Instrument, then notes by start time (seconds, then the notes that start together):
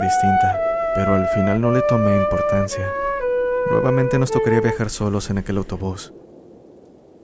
flute
0.00 F#5
0.52 E5
1.61 D5
2.69 C#5
3.20 B4
4.28 A4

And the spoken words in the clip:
distinta, pero al final no le tomé importancia. Nuevamente nos tocaría viajar solos en aquel autobús.